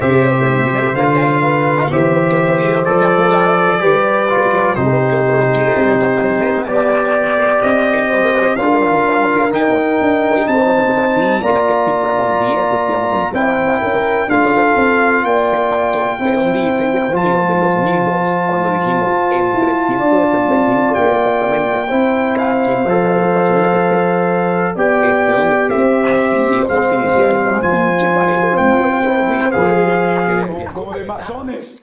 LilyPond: <<
  \new Staff \with { instrumentName = "trumpet" } { \time 4/4 \tempo 4 = 63 e''4 f''4 e''4 d''4~ | d''4 c''2 d''4 | dis''4 f''4 g''4 a''4 | ais''2 g''4 f''4 |
g''2 a''2~ | a''2 g''4. f''8~ | f''2 g''4 e''4 | f''4 gis''4 g''4 f''4 | }
  \new Staff \with { instrumentName = "horn" } { \time 4/4 c''4. b'8 c''2 | b'4 g'2 d''4~ | d''8 c''8 ais'2 c''4 | d''2 c''8 ais'8 a'4 |
d''4 c''2.~ | c''4 d''2 c''4~ | c''2 d''4 c''4~ | c''1 | }
  \new Staff \with { instrumentName = "trombone" } { \time 4/4 g'4 f'4 g'4 a'4 | g'8 f'8 dis'2 g'4~ | g'4 f'4 dis'2 | f'2 e'4 f'4~ |
f'4 e'4 f'2~ | f'2. e'4 | a'2 g'2 | c'4 f'4. e'8 gis'4 | }
  \new Staff \with { instrumentName = "tuba" } { \time 4/4 c4 d4 e4 f4 | g4 c4 c'4 b4 | c'4 d'4 dis'8 d'8 c'4 | ais2 c'8 cis'8 d'8 c'8 |
ais4 c'4 f2 | f'8 e'8 d'8 c'8 ais4 c'4 | f2 b4 c'4 | gis8 g8 f4 c'4 f4 | }
>>